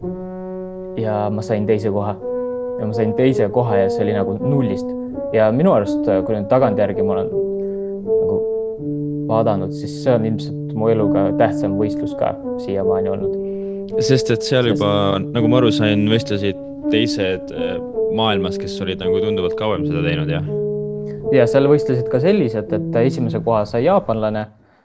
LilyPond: \new Staff \with { instrumentName = "tuba" } { \time 4/4 \tempo 4 = 82 fis2. b4 | ais8 gis8 ais4 b4 cis'4 | d'8 cis'8 b8 a8 g4 a4 | d2. d'4~ |
d'8 cis'8 b8 a8 g4 a4 | d4 d'4 cis'4 d'8 cis'8 | b8 a8 g4 a4 d4 | gis4 a2 e4 | }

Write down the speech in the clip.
ja ma sain teise koha ja ma sain teise koha ja see oli nagu nullist ja minu arust, kui nüüd tagantjärgi ma olen nagu vaadanud, siis see on ilmselt mu eluga tähtsam võistlus ka siiamaani olnud. sest et seal juba, nagu ma aru sain, võistlesid teised äh, maailmas, kes olid nagu tunduvalt kauem seda teinud, jah? ja seal võistlesid ka sellised, et esimese koha sai jaapanlane,